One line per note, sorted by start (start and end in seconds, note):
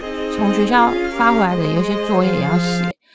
0.00 0.73 C4
0.00 0.76 D#4
0.00 1.10 G#4
0.00 0.73 D#5
0.76 1.48 C#4
0.76 1.12 F4
0.76 1.48 F5
1.10 1.48 G4
1.10 1.47 A#4
1.48 2.21 G#3
1.48 2.91 G#4
1.48 2.91 C5
1.48 2.21 D#5
2.21 2.91 F3
2.21 2.91 F5